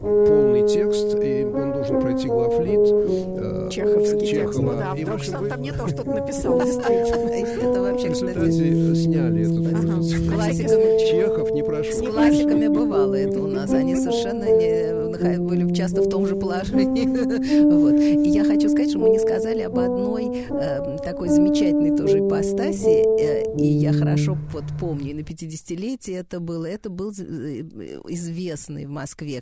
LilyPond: \new Staff \with { instrumentName = "tuba" } { \time 4/4 \tempo 4 = 79 gis2 cis'8 c'8 ais8 gis8 | fis4 gis4 cis2 | cis'8 b8 ais4 b4 e4~ | e2 a2 |
d'4 g4 c'8 ais8 a4 | f4 g4 c'4 d'4~ | d'4 a4 b4 cis'4 | d'4 g4 a4 d4 | }